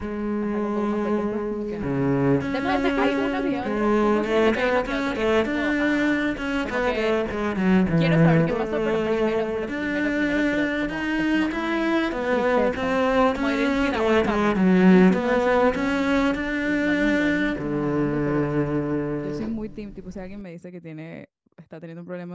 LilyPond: \new Staff \with { instrumentName = "cello" } { \time 4/4 \tempo 4 = 99 gis2. cis4 | cis'2 gis4 a8 b8 | cis'8 a8 d'4. cis'8 b8 a8 | gis8 fis8 e4 a2 |
d'2 dis'4 e'4 | b4 c'4 cis'4 a8 gis8 | fis4 b4 cis'4 d'4~ | d'4 d2. | }